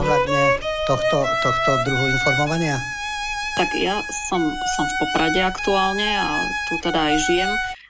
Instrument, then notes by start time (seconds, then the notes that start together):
violin
0.02 B4
0.26 C#5
0.61 D#5
1.23 E5
1.85 F#5
2.46 G#5
4.34 F#5
5.57 G#5
6.83 F#5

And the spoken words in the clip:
ohľadne tohto, tohto druhu informovania? Tak ja som, som v Poprade aktuálne a tu teda aj žijem. E,